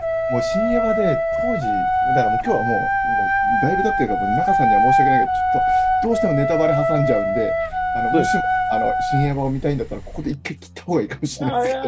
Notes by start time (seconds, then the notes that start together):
0.00 E5
1.60 F#5
2.44 G5
4.06 F#5
4.45 G5
5.25 F#5
6.10 E5
7.69 F#5